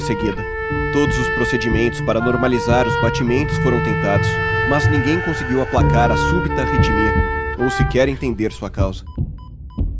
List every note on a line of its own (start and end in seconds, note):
0.00 0.35 A#4
0.35 2.16 A4
2.18 2.50 F4
2.50 3.23 A#4
3.26 5.79 A4
5.79 6.48 A#4
6.48 7.56 A4
7.59 7.95 G4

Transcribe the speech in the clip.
seguida. Todos os procedimentos para normalizar os batimentos foram tentados, mas ninguém conseguiu aplacar a súbita arritmia, ou sequer entender sua causa.